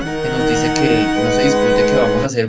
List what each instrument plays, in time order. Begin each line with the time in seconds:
0.00 cello D#3, viola D#4, violin A#4 F#5
1.15 cello G#3, violin B4